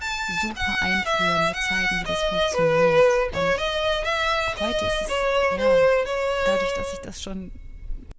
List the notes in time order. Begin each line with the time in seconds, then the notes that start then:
0.00 A5
0.56 F#5
1.05 E5
1.53 F#5
2.05 D#5
2.53 B4
3.33 C#5
3.58 D#5
4.04 E5
4.56 D#5
5.08 C#5
5.57 C5
6.05 C#5